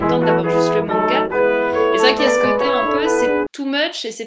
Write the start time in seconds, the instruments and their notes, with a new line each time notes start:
0.00 tuba E3, trombone G#3, horn B3, trumpet E4
0.21 trombone A3, trumpet F#4
0.43 trombone B3, horn E4, trumpet G#4
0.86 tuba F#3, trombone A3, horn D#4, trumpet A4
1.30 tuba G#3, trombone B3, horn E4, trumpet B4
1.73 tuba A3, trumpet C#5
1.97 trombone A3
2.16 tuba B3, horn B4, trumpet D5
2.41 trombone G#3
2.58 tuba C#4, trombone E4, trumpet C#5
2.84 tuba D4, horn A4
3.03 trombone B3, tuba E4, trumpet B4
3.24 tuba D4, horn G#4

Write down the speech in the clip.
contente d'avoir juste le manga. Et c'est vrai qu'il y a ce côté un peu, c'est too much et c'est